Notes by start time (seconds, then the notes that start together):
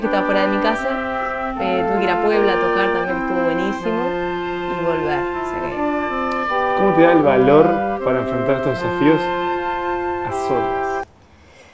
0.00 B3 D4 G4 D5
0.77 C4 E5
1.55 A3 A4 F5
1.93 F4
2.28 A#3 D5 G5
3.05 C4 E4 C5
3.78 F3 F4 A5
4.97 F4
5.33 E4
5.70 D4 D5
6.08 C4
6.47 B3 G4 G5
7.22 G3 B4 F5
7.98 C4 C5 E5
8.74 F3 F4 A5
9.53 F4
10.27 E4 G4 G5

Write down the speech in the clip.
que estaba fuera de mi casa, eh, tuve que ir a Puebla a tocar también, que estuvo buenísimo, y volver. O sea que ¿Cómo te da el valor para enfrentar estos desafíos a solas?